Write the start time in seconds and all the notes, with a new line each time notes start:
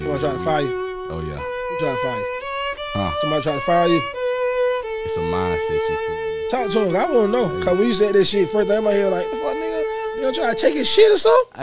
0.00 F#4
1.37 B4
2.40 C#5
2.76 D5
3.46 C#5
4.13 B4
4.82 A4
6.57 G4
6.88 F#4
8.31 A4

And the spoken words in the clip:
Somebody trying to fire you? Oh yeah, Who tried to fire you? huh? Somebody tried to fire you? It's a mindset. You feel me? Talk to him. I want to know. Cause when you said that shit, first thing in my head, like, the fuck nigga, nigga try to take his shit or something?